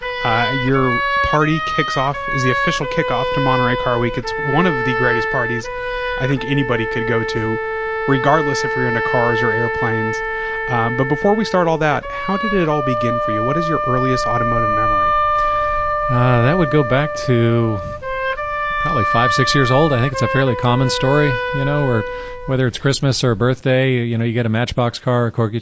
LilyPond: \new Staff \with { instrumentName = "oboe" } { \time 4/4 \tempo 4 = 85 b'4 cis''4 dis''4 cis''4 | b'2 a'2 | b'4 a'2.~ | a'1~ |
a'4 cis''4 d''2~ | d''1~ | d''4. c''8 d''2~ | d''8 c''8 b'2. | }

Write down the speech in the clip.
Uh, your party kicks off, is the official kickoff to Monterey Car Week. It's one of the greatest parties I think anybody could go to regardless if you're into cars or airplanes. Um, but before we start all that, how did it all begin for you? What is your earliest automotive memory? Uh, that would go back to probably five, six years old. I think it's a fairly common story, you know, or whether it's Christmas or a birthday, you know, you get a Matchbox car, a Corgi